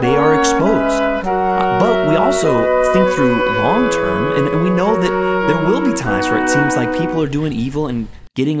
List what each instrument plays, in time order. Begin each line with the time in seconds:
0.00 bassoon A#3, clarinet C#4, oboe C#5, flute F#5
0.61 bassoon G#3, oboe B4, flute E5
1.21 bassoon F#3, clarinet F#4, oboe A#4, flute F#5
1.84 flute E5
2.44 bassoon B3, oboe B4, flute D#5
3.04 flute C#5
3.60 bassoon E3, clarinet G#4
4.81 bassoon F#3, clarinet F#4, oboe A#4
5.41 clarinet E4
6.03 bassoon B2, clarinet D#4, oboe F#4, flute B4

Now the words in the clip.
they are exposed. Uh, but we also think through long term, and, and we know that there will be times where it seems like people are doing evil and getting